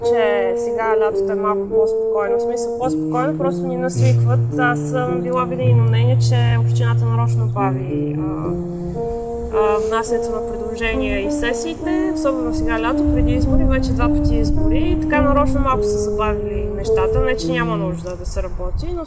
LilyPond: \new Staff \with { instrumentName = "tuba" } { \time 4/4 \tempo 4 = 107 ais4. a8 g4 a4 | ais4 dis4 f4 ais,4 | d4 f4 ais,2~ | ais,4. c8 d8 dis8 f4 |
ais4 a4 ais4. c'8 | d'8 ais8 dis'2 d'4 | c'4 d'4 dis'4 c'4 | gis2 a4 e4 | }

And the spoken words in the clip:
че сега лятото е малко по-спокойно, в смисъл по-спокойно, просто ни насвикват. Аз съм била винаги на мнение, че общината нарочно бави а, а, внасянето на предложения и сесиите, особено сега лято, преди избори, вече два пъти избори и така нарочно малко са забавили нещата. Не, че няма нужда да се работи, но